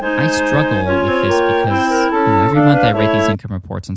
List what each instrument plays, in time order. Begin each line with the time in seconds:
0.00 bassoon G#3, clarinet D#4 C5, flute G#5
0.83 bassoon C#4, clarinet F4 C#5
1.06 bassoon C4
1.27 bassoon A#3, flute G5
1.66 bassoon C4, clarinet E4 C5
1.90 clarinet A#4
2.10 bassoon C#4, clarinet A4, flute A5
2.51 clarinet D4, bassoon D4, flute F5
2.72 clarinet B4
2.92 bassoon A3, clarinet E4 C#5, flute E5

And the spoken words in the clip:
I struggle with this because you know every month I write these income reports on